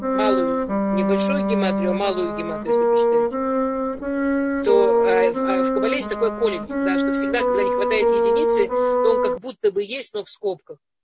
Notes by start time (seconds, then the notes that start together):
0.00 C4
0.68 G3
2.01 G#3
2.65 A#3
3.30 C4
4.00 C#4
4.65 A#3
5.32 C4
5.99 G#3
6.68 C#4
7.37 B3
7.99 A#3
8.68 B3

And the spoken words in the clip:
Малую, небольшую гематрию, а малую гематрию, если посчитаете то э, в, в Кабале есть такой колель, да, что всегда, когда не хватает единицы, то он как будто бы есть, но в скобках.